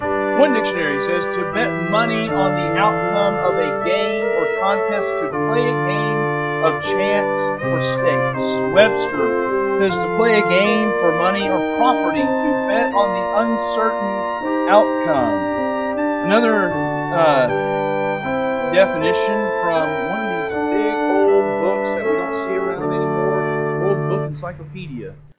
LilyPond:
<<
  \new Staff \with { instrumentName = "trumpet" } { \time 4/4 \tempo 4 = 79 d''2 e''4 f''4~ | f''4 e''2 d''4~ | d''2 dis''8 d''8 c''4~ | c''4 f''4 d''4 g''4 |
a''4 ais''2.~ | ais''4 a''2 g''4~ | g''4 a''4 g''4 fis''4 | e''2 d''2 | }
  \new Staff \with { instrumentName = "horn" } { \time 4/4 b'2~ b'8 cis''8 d''4~ | d''2 cis''4 a'4~ | a'4 b'4 c''4 g'4 | f'8 g'8 a'4 ais'2 |
c''4 d''2 c''4 | d''2~ d''8 c''8 b'4 | c''2 ais'8 a'4. | b'4 a'8 g'8 fis'2 | }
  \new Staff \with { instrumentName = "trombone" } { \time 4/4 d'4 g'2 a'4~ | a'4. ais'8 a'8 g'8 f'4~ | f'4 d'4 g'8 f'8 dis'8 d'8 | c'4 f'2 dis'4~ |
dis'4 f'2 g'4~ | g'2 fis'4 d'4 | e'2. d'4~ | d'4 cis'4 a2 | }
  \new Staff \with { instrumentName = "tuba" } { \time 4/4 g2 e4 d8 e8 | f8 g8 a2 d4~ | d4 g4 c4 c'8 ais8 | a8 g8 f4 ais4 dis'8 d'8 |
c'4 ais2 dis'4 | d'8 c'8 d'4 d4 g4 | c'8 b8 a4 cis'4 d'4 | g4 a4 d2 | }
>>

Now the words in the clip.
One dictionary says to bet money on the outcome of a game or contest, to play a game of chance for stakes. Webster says to play a game for money or property, to bet on the uncertain outcome. Another uh, definition from one of these big old books that we don't see around anymore, World Book Encyclopedia.